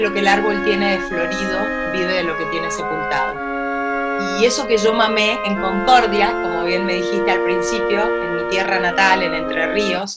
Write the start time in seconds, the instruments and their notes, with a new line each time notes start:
0.00 bassoon C#4, viola F4, trumpet C#5, clarinet G#5
1.10 bassoon C4, viola D#4, trumpet D#5
2.21 bassoon G#3, viola G#4, trumpet C#5
2.77 trumpet C5, clarinet F#5
3.32 bassoon C#4, trumpet C#5, clarinet F5
4.42 bassoon G#3, trumpet C5, clarinet D#5
5.54 bassoon A3, viola F4, clarinet F5
6.64 bassoon A#3, trumpet A#4, clarinet D5
8.86 bassoon C4, viola D#4, clarinet D#5
9.46 trumpet A4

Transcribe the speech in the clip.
lo que el árbol tiene de florido vive de lo que tiene sepultado. Y eso que yo mamé en Concordia, como bien me dijiste al principio, en mi tierra natal, en Entre Ríos,